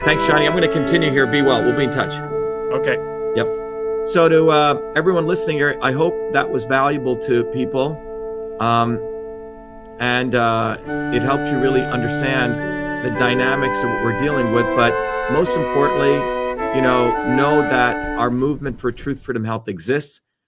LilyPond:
<<
  \new Staff \with { instrumentName = "clarinet" } { \time 4/4 \tempo 4 = 105 e''2 fis''2 | e''1~ | e''1~ | e''1~ |
e''2. fis''4~ | fis''2 a''4 g''4~ | g''2 fis''4 dis''4~ | dis''4 e''4 fis''2 | }
  \new Staff \with { instrumentName = "flute" } { \time 4/4 b'4 a'2.~ | a'1~ | a'1~ | a'1~ |
a'1~ | a'2. b'4~ | b'4 c''2 b'4~ | b'4 a'2. | }
  \new Staff \with { instrumentName = "cello" } { \time 4/4 e'4 cis'4 d'2 | cis'1~ | cis'1~ | cis'1~ |
cis'2. d'4~ | d'1~ | d'4 e'4 a'4 fis'4~ | fis'4 e'4 d'2 | }
  \new Staff \with { instrumentName = "tuba" } { \time 4/4 g4 a8 g8 fis8 e8 d4 | a1~ | a1~ | a1~ |
a2. d4~ | d2 fis4 g4~ | g4 c'8 b8 a4 b4~ | b4 cis'4 d'2 | }
>>